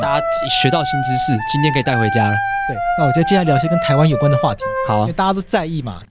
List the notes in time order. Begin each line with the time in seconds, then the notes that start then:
0.00 E5
0.46 F#5
1.37 A5
1.84 G5
2.74 F5
3.20 G5
3.45 F5
3.63 E5
4.10 D5
4.59 C5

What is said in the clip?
大家学到新知识，今天可以带回家了。对，那我觉得接下来聊一些跟台湾有关的话题，因好为，大家都在意嘛。